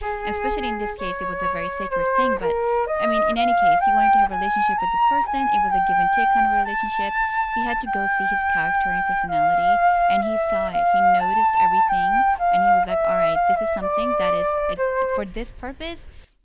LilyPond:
\new Staff \with { instrumentName = "flute" } { \time 4/4 \tempo 4 = 126 gis'2 cis''2 | c''4 ais'4 dis''4 f''4 | g''4 gis''4 ais''4 gis''4 | g''2 a''2~ |
a''8 g''2. f''8~ | f''4. e''4 f''4 a''8~ | a''4 g''4 f''4 e''4 | f''8 e''8 d''2 c''4 | }